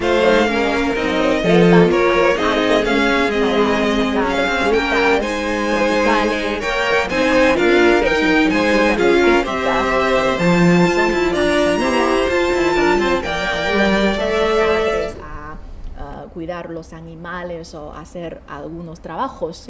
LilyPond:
<<
  \new Staff \with { instrumentName = "violin" } { \time 4/4 \tempo 4 = 127 f''2 dis''2 | cis''4 dis''4 f''4 dis''4~ | dis''4 f''4 g''4 gis''4~ | gis''2 g''4 gis''4 |
f''4 g''4 gis''4 f''4 | e''2 a''2 | ais''2 a''2 | g''2 e''2 | }
  \new Staff \with { instrumentName = "violin" } { \time 4/4 c''4 ais'2 a'4 | ais'4 gis'2.~ | gis'2 ais'4 c''4~ | c''2 cis''4 c''4 |
ais'2 c''4 gis'8 ais'8 | c''1 | d''4 c''2 ais'8 c''8 | d''1 | }
  \new Staff \with { instrumentName = "viola" } { \time 4/4 f'8 dis'8 cis'4 dis'4 f'4~ | f'4 dis'4 cis'4 c'4~ | c'4 cis'2 dis'4~ | dis'2 ais'4 dis'4 |
f'4 dis'2 f'4 | g'2 f'2~ | f'4 g'4 f'2 | ais'2 a'2 | }
  \new Staff \with { instrumentName = "cello" } { \time 4/4 a4 ais4 c'4 f4 | ais4 c'4 cis'4 gis4~ | gis4 cis'8 c'8 ais4 gis4~ | gis2 ais4 c'4 |
d'4 dis'4 gis4 cis'4 | c'2 f4 f'8 e'8 | d'4 e'4 f'8 e'8 d'8 c'8 | ais4 g4 a2 | }
>>